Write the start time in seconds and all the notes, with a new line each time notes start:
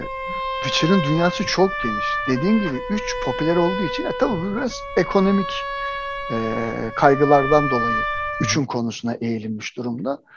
0.00 C5
1.57 D5
2.34 C5
2.72 B4
4.69 C#5
7.02 D5